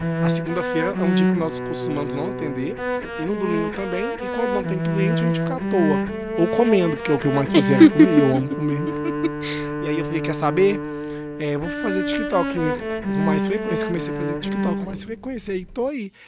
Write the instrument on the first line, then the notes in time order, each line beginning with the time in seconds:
cello
0.00 E3
0.47 B3
0.94 F#3
1.38 B2
2.77 B3
3.04 A#3
3.27 G#3
3.74 A#3
4.18 B3
4.64 E3
5.60 G3
6.07 A3
6.96 A#3
7.21 A3
7.47 G3
7.89 A3
8.37 D3
11.63 D4
12.32 C#4
12.55 B3
12.79 A3
13.04 G3
13.50 A3
13.94 D3
14.42 G3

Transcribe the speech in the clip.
a segunda-feira é um dia que nós costumamos não atender, e no domingo também. E quando não tem cliente, a gente fica à toa. Ou comendo, porque o que eu mais fazia era comer, eu amo comer. E aí eu falei, quer saber? É, eu vou fazer TikTok com mais frequência. Comecei a fazer TikTok com mais frequência. E tô aí.